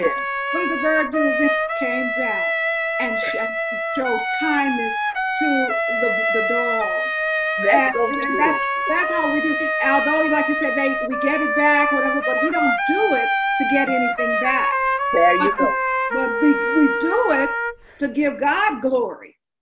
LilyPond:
\new Staff \with { instrumentName = "trumpet" } { \time 4/4 \tempo 4 = 108 cis''2 dis''4 e''4~ | e''2.~ e''16 fis''8.~ | fis''16 gis''4 fis''4 e''4.~ e''16~ | e''16 dis''2 cis''4.~ cis''16~ |
cis''16 dis''2.~ dis''8. | d''2 dis''8 f''8 g''4~ | g''4 f''8 dis''8 cis''8 c''8 cis''4 | c''4 ais'2. | }